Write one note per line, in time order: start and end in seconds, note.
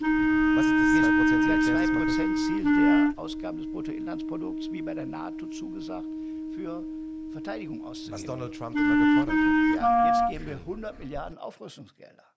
0.00 2.61 D#4
2.61 3.12 D4
3.12 8.72 D#4
8.72 9.24 D4
9.26 9.78 D#4
9.79 10.31 A#3